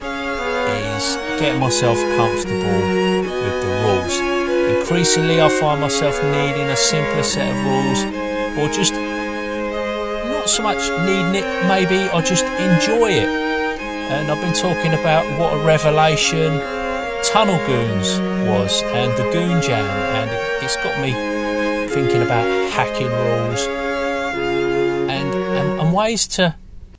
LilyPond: <<
  \new Staff \with { instrumentName = "violin" } { \time 4/4 \tempo 4 = 74 f''4 fis''4 gis''4 ais''4 | gis''2 fis''4 f''4~ | f''4 ais''4 gis''2 | dis''4 f''4 g''4 gis''4 |
g''4 gis''2 dis''4 | f''2 dis''2 | f''4 g''4 gis''4 f''4 | dis''4 f''2 cis''4 | }
  \new Staff \with { instrumentName = "violin" } { \time 4/4 cis''2 b'4 ais'4 | dis''4 cis''8 b'8 ais'8 c''8 cis''4~ | cis''2 c''8 ais'8 c''4~ | c''4 cis''2 c''4 |
ais'4 c''2. | cis''2. c''4 | cis''2 c''4 gis'8 ais'8 | c''4 cis''4 gis'4 ais'4 | }
  \new Staff \with { instrumentName = "viola" } { \time 4/4 gis'4 cis'8 dis'8 f'4 fis'4~ | fis'4 f'4 fis'4 gis'4 | ais'4 dis'2. | gis'2 ais'4 dis'4~ |
dis'2. gis'4~ | gis'4 ais'2 gis'4~ | gis'4 ais'4 dis'4 f'8 fis'8 | gis'2 f'4 fis'4 | }
  \new Staff \with { instrumentName = "cello" } { \time 4/4 cis'8 b8 ais4 gis4 fis4 | b4 cis'4 dis'4 cis'8 b8 | ais8 gis8 g4 gis2~ | gis4 cis'4 c'8 ais8 c'8 d'8 |
dis'4 gis2. | cis'8 c'8 ais8 gis8 fis4 gis4 | cis'8 c'8 ais4 gis4 cis'4 | gis4 cis'4 cis4 fis4 | }
>>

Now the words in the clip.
is getting myself comfortable with the rules. Increasingly, I find myself needing a simpler set of rules or just not so much needing it, maybe I just enjoy it. And I've been talking about what a revelation Tunnel Goons was and the Goon Jam, and it, it's got me thinking about hacking rules and, and and ways to